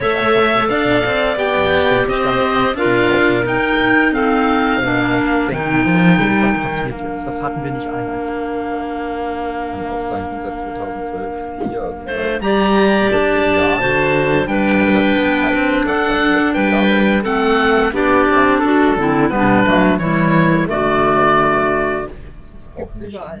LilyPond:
<<
  \new Staff \with { instrumentName = "oboe" } { \time 4/4 \tempo 4 = 87 e''4 f''4 g''4 dis''4 | f''4 g''4 f''2 | g''2 f''2~ | f''1~ |
f''2 ais''4 a''4~ | a''4 g''2 fis''4 | g''4 fis''4 d''4 a'4 | b'4 cis''4 d''2 | }
  \new Staff \with { instrumentName = "clarinet" } { \time 4/4 cis''4 d''2 c''4 | ais'2 a'4 ais'4~ | ais'1~ | ais'1~ |
ais'4. c''8 d''2 | c''4 b'2 a'4 | b'4 a'4 g'4 fis'8 e'8 | d'4 e'4 fis'2 | }
  \new Staff \with { instrumentName = "clarinet" } { \time 4/4 a'2 g'2 | f'4 dis'4 c'4 d'4 | dis'2 d'2~ | d'1~ |
d'2 g'2 | fis'4 d'2.~ | d'4 c'4 d'4. c'8 | b8 a8 g4 a2 | }
  \new Staff \with { instrumentName = "cello" } { \time 4/4 a4 d'8 c'8 b4 c'4 | d'4 dis'2 ais4 | dis8 f8 g8 dis8 ais2~ | ais1~ |
ais4. a8 g4 d'4 | d4 g4 b8 c'8 d'4 | g4 a4 b8 c'8 d'8 d8 | g8 fis8 e4 d2 | }
>>